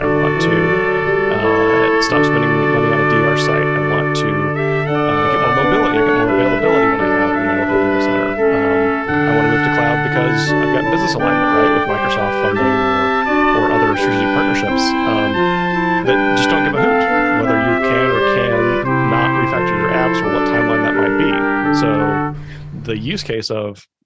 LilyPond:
<<
  \new Staff \with { instrumentName = "trumpet" } { \time 4/4 \tempo 4 = 86 d''2 cis''4 d''4~ | d''2~ d''8 e''8 fis''4~ | fis''4 e''4 d''8 e''4.~ | e''4 fis''2 a''4 |
g''2 a''2 | g''2 a''4 g''4 | f''4 e''4 d''4 c''4~ | c''4 d''4 ais'4 a'4 | }
  \new Staff \with { instrumentName = "oboe" } { \time 4/4 a'1~ | a'2. d''4~ | d''8 cis''8 b'8 a'4. b'4 | a'1 |
d''4 c''8 b'8 e''4 d''8 a'8 | b'4 c''2 b'4 | a'4 g'8 c''4 b'8 g'4 | a'2~ a'8 g'4 fis'8 | }
  \new Staff \with { instrumentName = "clarinet" } { \time 4/4 fis'2 e'4 fis'4~ | fis'2~ fis'8 g'8 a'4 | d'4. cis'8 d'2 | cis'4 d'4. e'8 fis'8 e'8 |
d'4 g'2 fis'4 | d'4 e'4 f'8 e'8 d'4 | c'8 d'8 e'16 f'16 g'4 f'8 e'4 | f'8 e'8 d'2. | }
  \new Staff \with { instrumentName = "tuba" } { \time 4/4 d8 e8 fis8 g8 a4 d4~ | d2. d'8 cis'8 | b8 a8 g8 a8 fis4 g4 | a4 d2 d'8 cis'8 |
b8 a8 g4 c'4 d'4 | g4 c'4 f4 g4 | a8 b8 c'4 g4 c4 | f4 fis4 g4 d4 | }
>>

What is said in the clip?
I want to uh, stop spending money on a DR site. I want to uh, get more mobility or get more availability than I have in my local data center. Um, I want to move to cloud because I've got business alignment, right, with Microsoft funding or or other strategic partnerships um, that just don't give a hoot whether you can or can not refactor your apps or what timeline that might be. So the use case of